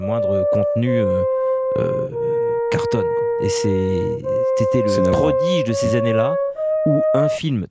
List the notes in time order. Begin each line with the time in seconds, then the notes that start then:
0.00 D5
0.85 C5
2.11 A#4
4.23 C5
5.67 C#5
6.55 D#5